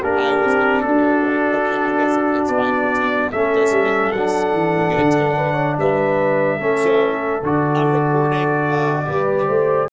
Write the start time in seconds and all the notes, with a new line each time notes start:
0.00 A#3 D4 G4 A#4
0.45 C4
0.81 D4 F#4 A4
2.47 B3 D5
3.31 A3 C#4 A4 E5
3.71 G3
4.11 F#3 D4 F#5
4.52 E3
4.97 D3
5.36 B4
5.53 C#5
5.77 G3 B4 E5
6.57 A3 C#4 A4
7.42 D3 F#4 D5
9.05 G3 G4 B4
9.46 A3 C5